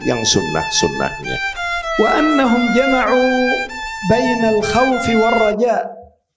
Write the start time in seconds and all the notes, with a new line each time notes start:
0.00 A5
1.23 G5
1.56 F5
1.82 E5
2.44 F5
3.07 G5
3.68 A5
4.62 G5
4.91 F5